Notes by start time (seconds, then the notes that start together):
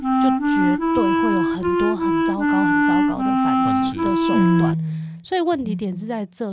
0.00 C4
0.38 D4
0.78 E4
1.60 F4
1.96 E4
2.36 D4
3.14 C4
3.94 E4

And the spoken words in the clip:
就绝对会有很多很糟糕、很糟糕的繁殖的手段，嗯、所以问题点是在这。